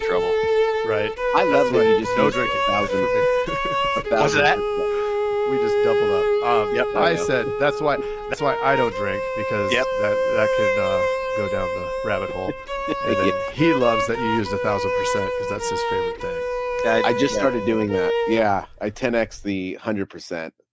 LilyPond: \new Staff \with { instrumentName = "violin" } { \time 4/4 \tempo 4 = 104 a'2 b'4 a'8 b'8 | cis''4 b'4 cis''4 gis'4~ | gis'1~ | gis'2~ gis'8 ais'4 c''8~ |
c''1~ | c''2 cis''4. b'8 | cis''8 ais'8 b'2 ais'4 | b'2. ais'4 | }